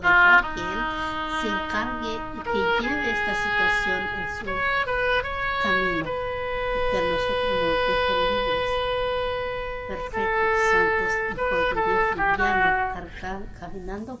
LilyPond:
\new Staff \with { instrumentName = "oboe" } { \time 4/4 \tempo 4 = 148 f'4 dis'2.~ | dis'2 ais'4 gis'4~ | gis'2. cis''4 | b'4 cis''2 b'4~ |
b'1~ | b'1~ | b'4 a'2. | b'4 a'4 g'8 fis'4. | }